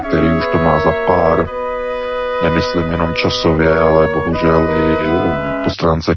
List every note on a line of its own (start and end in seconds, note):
0.00 0.36 C#4
0.00 0.75 G#4
0.00 1.45 C#5
0.00 1.44 E5
0.38 0.74 B3
0.75 1.46 A#3
0.75 5.03 F#4
1.44 3.57 B3
1.44 3.60 B4
1.44 3.59 D#5
3.57 4.29 A#3
3.57 4.31 C#5
4.31 4.66 B3
4.31 5.73 B4
4.31 5.02 D#5
4.66 5.02 A#3
5.02 5.73 G#3
5.02 5.37 B3
5.02 5.73 E5
5.37 5.72 C#4